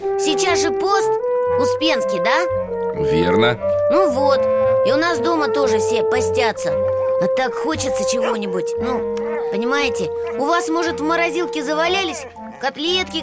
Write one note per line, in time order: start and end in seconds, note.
0.00 0.89 G4
0.89 1.19 A4
1.19 1.78 B4
1.78 2.67 C5
2.67 2.95 A#4
2.95 3.54 A4
3.59 4.14 D5
4.14 5.04 C5
5.06 5.35 A#4
5.35 6.54 A4
6.55 7.44 C5
7.44 7.73 A#4
7.74 8.32 C5
8.32 12.47 A#4